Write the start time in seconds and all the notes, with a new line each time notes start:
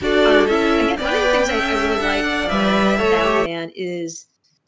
0.01 D4 F#4 A4 D5
0.46 C#4 E4 E5
0.96 B3 B4 D5 G5
1.48 C#4 A4 E5
1.99 D4 F#5
2.23 D5
2.48 G3 B4 E5
2.98 A3 A4 C#5
3.23 G4